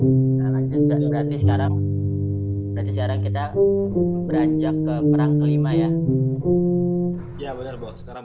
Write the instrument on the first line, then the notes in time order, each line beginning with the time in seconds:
tuba
0.00 C3
0.71 D3
1.40 G2
3.54 G3
3.94 F3
4.27 D#3
4.98 D3
5.69 E3
6.05 C3
6.44 F3